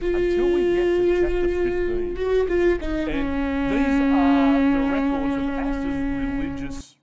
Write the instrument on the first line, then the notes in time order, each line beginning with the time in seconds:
viola
0.01 F4
2.16 F#4
2.48 F4
2.80 D#4
3.11 C#4